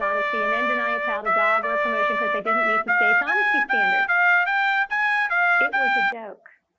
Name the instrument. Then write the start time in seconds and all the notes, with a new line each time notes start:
trumpet
0.00 D5
1.24 E5
1.62 D5
2.45 E5
2.87 F5
3.26 G#5
3.68 G5
4.08 F5
4.46 G5
4.89 G#5
5.29 F5
5.71 G5